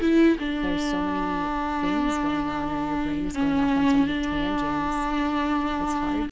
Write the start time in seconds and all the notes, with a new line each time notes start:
0.00 E4
0.38 D4
3.34 C#4
4.06 D4